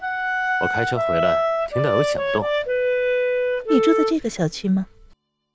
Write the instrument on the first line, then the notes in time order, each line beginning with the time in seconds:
clarinet
0.00 F#5
0.95 E5
1.70 D5
2.16 C#5
2.40 D5
2.65 B4
3.65 A4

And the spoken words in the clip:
我开车回来，听到有响动。你住在这个小区吗？